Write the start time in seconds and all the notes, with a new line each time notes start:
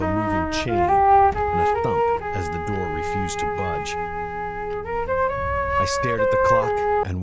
0.00 D#4
0.67 F4
0.87 G4
1.34 G#4
1.74 A#4
2.20 G#4
4.84 A#4
5.07 C5
5.28 C#5
6.17 C5
6.62 G#4